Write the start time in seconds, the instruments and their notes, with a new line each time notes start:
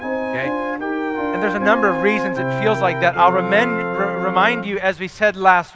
0.00 tuba C4, trombone D#4, horn C5, trumpet G#5
0.40 tuba D4, trombone F4
0.78 tuba D#4, trombone G4, horn A#4, trumpet G5
1.15 tuba D4, trombone F4
1.57 tuba C4, horn C5, trumpet G#5
2.35 tuba C3, trombone E4, trumpet G5
2.73 horn A#4
3.11 tuba F3, trombone C4, horn A4, trumpet F5